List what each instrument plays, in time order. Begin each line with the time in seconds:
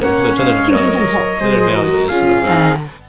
0.00 bassoon A#3, viola C#4, flute C#5, trumpet F#5
0.36 bassoon G#3, trumpet F5
0.69 bassoon F#3, viola A#4, trumpet D#5
1.39 bassoon G#3, viola G#4, flute C5
1.74 viola F#4, flute A#4
2.07 bassoon C#4, viola F4, flute G#4, trumpet F5
2.42 bassoon C4, viola D#4